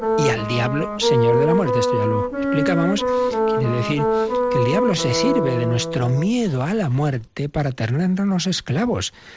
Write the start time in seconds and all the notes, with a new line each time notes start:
0.00 A3
0.35 G#3
1.00 A#3
1.63 B3
2.31 C#4
2.97 B3
3.30 A3
3.61 G#3
3.96 A3
4.27 B3
4.96 E3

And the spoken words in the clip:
y al diablo señor de la muerte. Esto ya lo explicábamos. Quiere decir que el diablo se sirve de nuestro miedo a la muerte para tenernos esclavos,